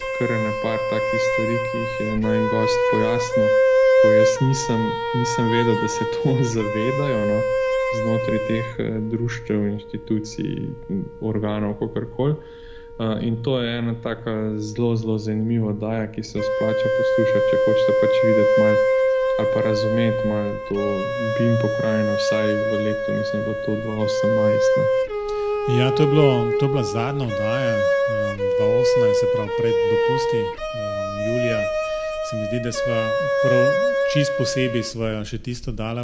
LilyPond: \new Staff \with { instrumentName = "violin" } { \time 4/4 \tempo 4 = 55 c''2 b'4 c''4 | ais'2 c''2 | ais'1~ | ais'2. c''4~ |
c''2. cis''4~ | cis''2 c''4 gis'4~ | gis'4 cis''4 b'4 ais'4 | dis''2 cis''2 | }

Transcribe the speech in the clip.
kar nekaj takih stvari, ki jih je naj gost pojasnil, ko jaz nisem, nisem vedel, da se to zavedajo. No znotraj teh društev, inštitucij, organov, kako koli. Uh, in to je ena tako zelo, zelo zanimiva oddaja, ki se jo splača poslušati, če hočete pač videti malo ali pa razumeti malo to BIM pokrajino, vsaj v letu, mislim, da bo to 2018. Ne. Ja, to je, bilo, to je bila zadnja oddaja, um, 2018, se pravi pred dopusti, um, Julija. Se mi zdi, da smo prav čist posebej svojo še tisto dala